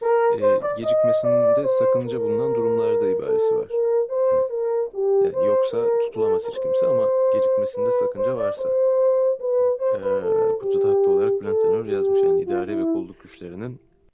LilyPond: \new Staff \with { instrumentName = "horn" } { \time 4/4 \tempo 4 = 147 ais'4 c''8 d''8 dis''4 d''4 | c''4 ais'2. | a'4 ais'4 c''4 ais'4 | g'4 c''4 ais'4 a'8. ais'16 |
c''2. b'4 | c''8 d''8 c''2 b'4 | c''8 b'8 a'4 g'2 | a'4 g'4. f'8 e'4 | }